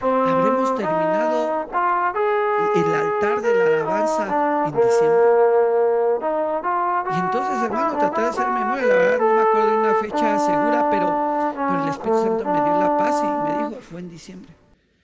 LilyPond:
\new Staff \with { instrumentName = "trombone" } { \time 4/4 \tempo 4 = 140 c'2 dis'2 | f'4 gis'2. | ais'4 dis'4 d'4 ais4~ | ais2~ ais8 dis'4 f'8~ |
f'8 fis'4. e'8 d'8 e'8 fis'8~ | fis'8 b'4 a'2 d'8~ | d'2. cis'4 | a4 d'2. | }